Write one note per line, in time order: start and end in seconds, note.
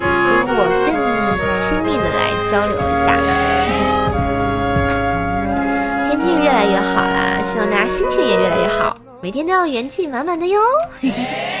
0.00 0.22 C#4
0.00 0.45 F4
0.00 0.45 G#4
0.00 0.46 C#5
0.23 0.46 C4
0.45 0.91 A#3
0.45 0.91 F#4
0.45 0.68 A#4
0.45 0.90 F#5
0.69 0.92 C5
0.90 1.37 G#3
0.90 1.37 G#4
0.90 1.83 C#5
0.90 1.36 F5
1.37 1.82 F#3
1.37 1.81 A#4
1.37 2.75 D#5
1.81 2.76 G#3
1.81 5.47 G#4
1.81 2.75 C5
2.76 3.66 C#4
2.76 3.67 C#5
2.76 3.22 F5
3.24 3.67 F#5
3.66 4.11 C4
3.66 4.10 D#5
3.66 4.12 G#5
4.10 5.94 C#4
4.10 5.48 C#5
4.10 6.17 F5
5.49 7.54 C#4
5.49 6.18 G#4
5.94 6.17 C#3
6.17 8.01 F#3
6.17 8.01 A#4
6.17 7.55 F#5
7.54 8.45 F#4
7.54 8.01 C#5
8.01 8.23 B3
8.01 8.90 B4
8.01 8.48 D#5
8.26 8.48 A#3
8.48 8.90 G#3
8.48 8.90 G#4
8.48 8.90 E5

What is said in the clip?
跟我更亲密的来交流一下。天气是越来越好啦，希望大家心情也越来越好，每天都要元气满满的哟。